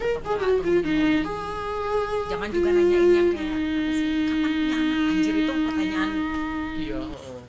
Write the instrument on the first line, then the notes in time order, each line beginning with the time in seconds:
viola
0.00 A#4
0.24 G#4
0.39 F#4
0.64 F4
0.84 D#4
1.24 G#4
2.52 F4
3.35 D#4